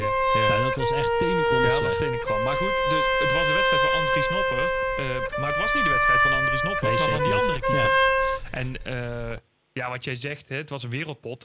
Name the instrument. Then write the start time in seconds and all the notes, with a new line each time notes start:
oboe
0.00 C5
0.78 A#4
2.25 C5
5.31 D5
6.82 C5
7.18 B4
7.62 C5